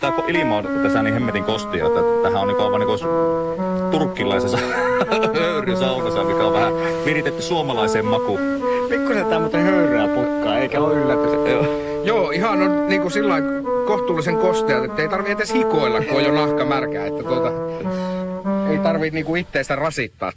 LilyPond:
\new Staff \with { instrumentName = "bassoon" } { \time 4/4 \tempo 4 = 101 e'8 dis'8 cis'4 gis4 ais4 | b4 e4 fis4 b,4 | b8 a8 gis8 fis8 e2~ | e4 a8 b8 cis'8 b8 cis'8 a8 |
d'2 d2~ | d4 d'4 cis'4 b4 | a4 gis4 a4 d4~ | d4 e4 fis4 g4 | }